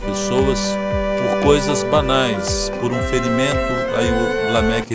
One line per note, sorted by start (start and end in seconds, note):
0.00 2.89 G3
0.00 3.89 G4
0.00 2.91 B4
0.00 2.91 D5
2.89 3.86 C4
2.89 4.84 C5
2.89 3.87 E5
3.87 4.35 B3
3.87 4.84 A4
3.87 4.84 F#5
4.35 4.84 A3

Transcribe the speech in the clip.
pessoas por coisas banais, por um ferimento, aí o Lameque